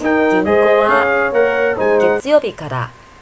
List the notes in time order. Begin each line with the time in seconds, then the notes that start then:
0.00 D#4 A#4 G5
0.44 G#3 G#4 C5 D#5
0.88 C#4 C#5 F5
1.32 A#3 A#4 F#5
1.75 G#3 D#4 C5 G#5
1.99 F#5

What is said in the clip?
銀行は月曜日から